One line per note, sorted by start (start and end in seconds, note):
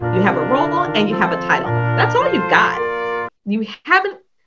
0.00 0.26 A#2
0.00 1.08 D4
0.00 2.20 F4
0.00 1.11 A#4
0.26 0.51 C3
0.51 0.79 D3
0.84 1.09 D#3
1.08 1.64 F3
1.08 1.63 C4
1.08 1.65 A4
1.64 2.18 A#2
1.64 2.19 D4
1.64 2.19 A#4
2.18 2.73 F3
2.18 3.29 F4
2.18 2.75 A4
2.18 2.72 C5
2.72 3.29 A#3
2.72 3.29 A#4
2.72 3.28 D5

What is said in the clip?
You have a role and you have a title. That's all you've got. You haven't